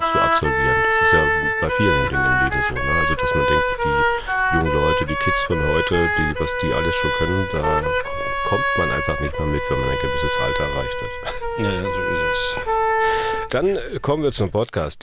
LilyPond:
\new Staff \with { instrumentName = "oboe" } { \time 4/4 \tempo 4 = 142 e'4 a'2. | b'4 fis'4 gis'8 cis''4 b'8~ | b'4 ais'4 fis'4 b'4 | cis''4 b'4 gis'4 b'4~ |
b'2 a'8 b'8 cis''4~ | cis''2 b'2~ | b'2. ais'4 | b'2 a'2 | }